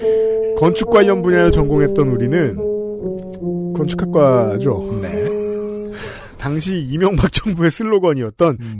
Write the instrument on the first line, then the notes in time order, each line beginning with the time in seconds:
tuba
0.00 A3
0.85 A#3
1.29 G#3
1.70 G3
2.56 G#3
3.02 F#3
3.40 F3
4.25 G3
5.10 G#3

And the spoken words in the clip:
건축 관련 분야를 전공했던 우리는 건축학과죠. 네. 당시 이명박 정부의 슬로건이었던 음.